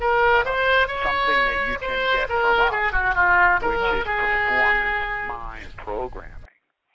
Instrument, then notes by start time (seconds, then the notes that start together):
oboe
0.00 A#4
0.45 C5
0.87 C#5
1.81 C5
2.29 A#4
2.71 G#4
2.92 F#4
3.14 F4
3.61 A#4
4.05 G#4